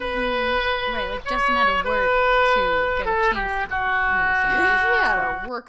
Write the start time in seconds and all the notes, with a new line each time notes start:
0.00 B4
1.25 C#5
1.84 B4
3.05 A4
3.35 G4
3.70 F#4